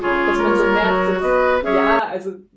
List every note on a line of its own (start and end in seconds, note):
0.00 0.43 C#3
0.00 0.81 F4
0.00 0.38 G#4
0.00 1.20 C#5
0.38 0.81 A#3
0.38 1.18 A#4
0.81 1.22 F#3
0.81 1.61 F#4
1.20 1.62 B3
1.20 1.63 B4
1.20 1.60 D#5
1.61 1.99 C#4
1.61 1.99 G#4
1.61 1.99 C#5
1.61 1.99 E5